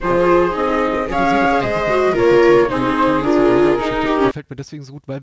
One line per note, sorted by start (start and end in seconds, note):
0.00 0.54 F3
0.00 0.50 F4
0.00 1.11 G#4
0.00 0.54 C5
0.50 1.08 C4
0.50 1.04 D#4
0.50 1.08 D#5
1.08 1.63 C#4
1.08 1.89 G#4
1.08 1.60 C#5
1.08 1.62 F5
1.60 2.16 G#3
1.60 2.12 C5
1.60 2.16 D#5
1.89 2.13 F#4
2.12 2.70 A#3
2.12 2.67 F4
2.12 2.66 A#4
2.12 2.69 C#5
2.67 3.22 C4
2.67 3.21 D#4
2.67 4.05 G#4
2.67 3.23 C5
3.22 3.76 D4
3.22 3.78 F4
3.22 4.31 A#4
3.78 4.17 D#4
3.78 4.31 D#4
4.05 4.31 G4
4.17 4.31 C#4